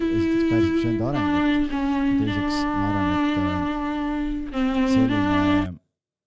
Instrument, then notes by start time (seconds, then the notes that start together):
viola
0.00 E4
1.12 D4
1.70 C#4
2.26 D4
4.52 C4
5.09 D4